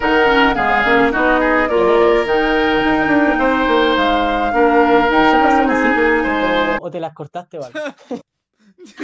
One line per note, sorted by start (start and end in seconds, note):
0.00 0.56 D#3
0.00 0.25 D#4
0.00 0.55 A#4
0.00 0.54 F#5
0.25 0.54 C#4
0.54 0.84 G#3
0.54 0.82 B3
0.54 1.11 G#4
0.54 1.10 F5
0.84 1.13 A#3
0.84 1.11 C#4
1.11 1.69 B3
1.11 1.68 D#4
1.11 1.40 F#4
1.11 1.68 D#5
1.40 1.68 G#4
1.68 2.24 A#3
1.68 2.25 F4
1.68 3.39 A#4
1.68 2.25 D5
2.24 2.81 D#3
2.24 4.52 D#4
2.24 3.96 G5
2.84 3.07 D#4
3.07 3.35 D4
3.38 3.66 C4
3.38 4.52 C5
3.67 3.95 A#3
3.96 4.52 G#3
3.96 5.09 F5
4.52 5.08 A#3
4.52 5.08 D4
4.52 5.67 A#4
5.08 6.78 D#4
5.08 5.38 D#4
5.08 5.67 G5
5.39 5.66 C#4
5.66 5.94 C4
5.66 6.23 G#4
5.66 6.79 G#5
5.95 6.23 A#3
6.23 6.79 G#3
6.23 6.79 C5